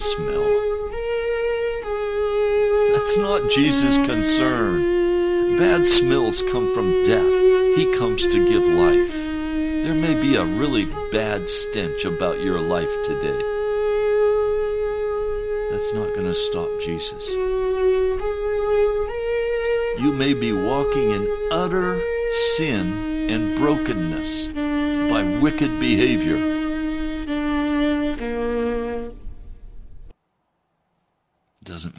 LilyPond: \new Staff \with { instrumentName = "viola" } { \time 4/4 \tempo 4 = 66 gis'4 ais'4 gis'2 | cis'8 dis'8 f'2 fis'4~ | fis'4 f'4 dis'2 | gis'1~ |
gis'2. fis'4 | gis'4 ais'4 gis'2 | ais'4 dis'2 d'4 | dis'2 d'4 ais4 | }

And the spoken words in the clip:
smell. That's not Jesus' concern. Bad smells come from death. He comes to give life. There may be a really bad stench about your life today. That's not going to stop Jesus. You may be walking in utter sin and brokenness by wicked behavior. Doesn't